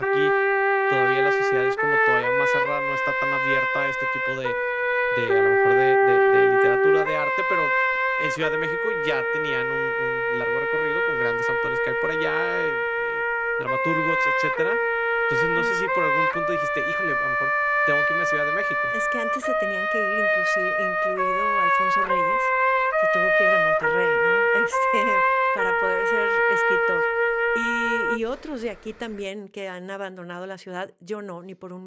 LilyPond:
\new Staff \with { instrumentName = "trumpet" } { \time 4/4 \tempo 4 = 68 g'2 a'8 b'8 c''4~ | c''4 b'4 g'2 | c''4. ais'2~ ais'8~ | ais'2.~ ais'8 c''8~ |
c''8 ais'4. c''8 d''4.~ | d''2 dis''2 | cis''4 c''4 dis''4 ais'4 | c''4 ais'2. | }